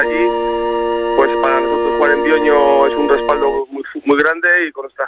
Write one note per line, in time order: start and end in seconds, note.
0.00 3.60 A#3
0.00 3.60 F4
0.00 3.60 D5
0.00 3.60 A#5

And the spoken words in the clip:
allí, pues para nosotros jugar en Bioño es un respaldo muy, muy grande y con nuestra